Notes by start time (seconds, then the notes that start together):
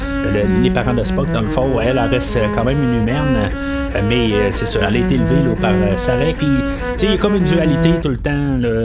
0.00 C#4
0.40 F#3
0.82 G#3
1.03 F#3
1.25 E3
1.41 D#3
1.63 C#3
1.86 C#4
2.27 G#3
2.69 A#3
3.08 C4
3.52 C#4
3.91 A#3
4.29 B3
4.55 A#3
4.72 G#3
4.94 F#3
5.15 E3
5.56 F#3
5.92 B3
6.37 C#4
6.79 B3
6.98 A3
7.19 G#3
7.40 F#3
7.61 E3